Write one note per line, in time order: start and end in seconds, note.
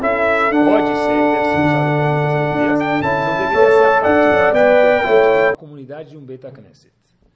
0.00 0.50 C#4
0.00 0.51 E4
0.00 3.52 A4
0.00 0.52 E5
0.50 1.51 D4
0.50 3.03 D4
0.50 2.79 F#5
1.54 2.51 D3
2.51 3.01 D4
2.79 3.02 G5
3.02 3.52 C#4
3.02 3.53 E4
3.02 4.02 A5
3.52 4.04 A3
3.52 4.54 A4
3.52 4.02 C#5
4.03 4.31 D4
4.03 5.03 D5
4.03 4.53 F#5
4.31 4.52 C#4
4.52 5.02 B3
4.52 5.03 B4
4.52 5.55 G5
5.03 5.55 A3
5.03 5.53 E4
5.03 5.54 C#5